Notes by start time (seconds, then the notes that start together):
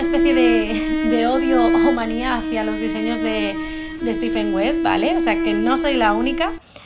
0.00 E4
0.66 D#4
1.32 E4
2.00 D#4
3.99 E4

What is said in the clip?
especie de, odio o manía hacia los diseños de, Stephen West, ¿vale? O sea que no soy la única